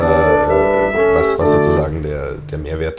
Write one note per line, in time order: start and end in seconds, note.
0.00 0.24 B3
0.00 0.92 D4
0.00 0.25 G4
0.00 0.47 D5
0.24 0.47 A3
0.24 0.47 A4
0.47 0.94 G3
0.47 0.93 B4
0.47 1.39 E5
0.93 1.39 A3
0.93 1.39 C#4
0.93 1.16 A4
1.16 1.39 G4
1.39 1.85 D3
1.39 1.85 A3
1.39 1.88 F#4
1.39 1.85 D5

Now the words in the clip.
äh, was, was sozusagen der, der Mehrwert